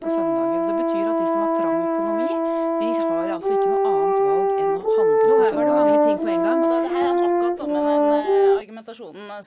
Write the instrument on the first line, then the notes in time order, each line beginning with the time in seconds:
horn
0.02 E4
3.41 G4
4.83 A4
5.51 D4
6.17 E4
6.87 F4
7.60 D4
8.24 G4